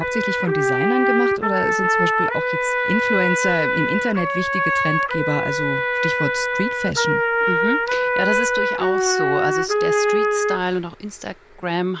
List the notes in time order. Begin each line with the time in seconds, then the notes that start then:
0.00 B4
0.47 G4
1.41 A4
2.30 B4
4.15 C#5
5.09 B4
6.96 A#4
7.87 B4
8.80 F#4
9.69 G#4